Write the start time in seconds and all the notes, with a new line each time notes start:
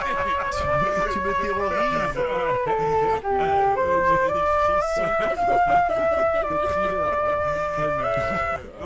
0.00 C#5
0.52 D5
1.06 C#5
1.59 D5
2.14 B4
2.66 A4
3.23 G4
3.76 C5
4.28 D5
4.81 E5
5.35 F5
5.89 E5
6.42 D5
8.02 E5